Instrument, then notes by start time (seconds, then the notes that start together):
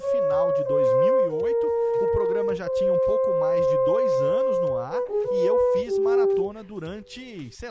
horn
0.00 C#5
0.65 C5
1.29 A#4
2.63 C5
4.89 B4
5.08 G#4
5.24 B4
5.86 G4